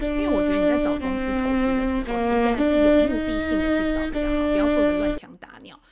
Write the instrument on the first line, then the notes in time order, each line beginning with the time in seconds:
viola
0.00 D4
1.00 C4
2.06 A#3
2.58 D4
3.08 D#4
4.13 D4